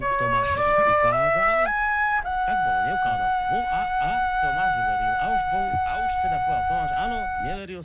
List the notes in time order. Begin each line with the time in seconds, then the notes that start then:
0.00 C#5
0.56 D5
1.11 E5
1.65 G#5
2.24 F#5